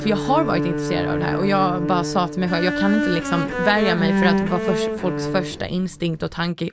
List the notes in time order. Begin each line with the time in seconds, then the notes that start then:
0.00 D3
2.48 D4
3.22 C#4
3.51 B3
3.74 A3
3.97 G3
4.48 A3
5.01 D3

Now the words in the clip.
för jag har varit intresserad av det här och jag bara sa till mig själv, jag kan inte liksom värja mig för att vara förs- folks första instinkt och tanke